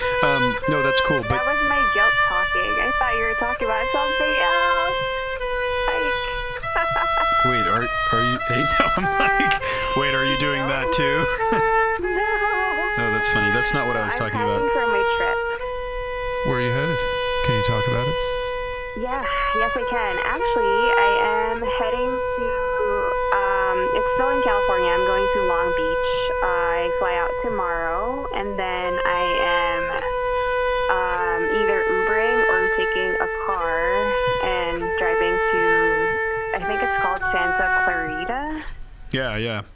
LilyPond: \new Staff \with { instrumentName = "oboe" } { \time 4/4 \tempo 4 = 50 b'8 c''8 d''2 c''4~ | c''8 b'4 e''4 dis''8 e''8 g'8 | c''4 b'8 a'8 gis'2 | ais'4 b'2. |
cis''8 b'8 ais'4 b'2~ | b'1 | c''4 b'4 a'2 | b'4 a'4. g'8 fis'4 | }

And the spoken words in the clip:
Um, no, that's cool. But That was my guilt talking. I thought you were talking about something else. Like. wait, are are you? Hey, no, I'm like, wait, are you doing No. that too? No. oh, that's funny. That's not what I was I'm talking packing about. for my trip. Where are you headed? Can you talk about it? Yeah, yes, I can. Actually, I am heading to. Um, it's still in California. I'm going to Long Beach. I fly out tomorrow, and then I am um, either Ubering or taking a car and driving to. I think it's called Santa Clarita. Yeah, yeah.